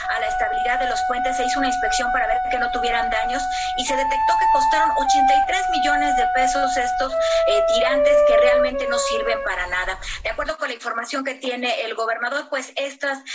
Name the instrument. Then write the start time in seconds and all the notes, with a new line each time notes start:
flute
0.00 F#5
3.86 A5
5.05 G5
5.44 F#5
7.08 E5
7.88 D5
8.71 C#5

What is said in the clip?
a la estabilidad de los puentes. Se hizo una inspección para ver que no tuvieran daños y se detectó que costaron 83 millones de pesos estos eh, tirantes que realmente no sirven para nada. De acuerdo con la información que tiene el gobernador, pues estos